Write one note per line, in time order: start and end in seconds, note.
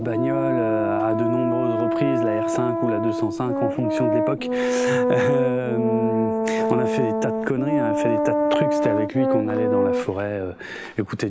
0.00 3.44 E4
3.44 3.73 C#4
3.73 4.36 D#4
4.38 5.62 B3
5.62 7.52 A3
7.55 9.12 D4
9.12 9.44 C4
9.44 10.07 B3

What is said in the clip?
bagnole euh, à de nombreuses reprises, la R5 ou la 205 en fonction de l'époque. Euh, on a fait des tas de conneries, on a fait des tas de trucs. C'était avec lui qu'on allait dans la forêt, euh, écouter